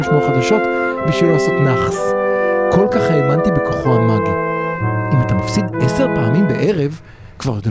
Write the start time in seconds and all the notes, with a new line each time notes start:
0.00 A3 C4 F4 F5
0.96 G3 G4 E5
1.47 F3
1.93 G3 B3 D5
2.39 F4
2.88 G#3 E4 E5
3.36 D5
3.82 E3 A3 C5
4.78 A2 F#3 D#4
5.69 E3 G#3 E4 B4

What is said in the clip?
לשמוע חדשות בשביל לא לעשות נאחס. כל כך האמנתי בכוחו המאגי. אם אתה מפסיד עשר פעמים בערב, כבר זה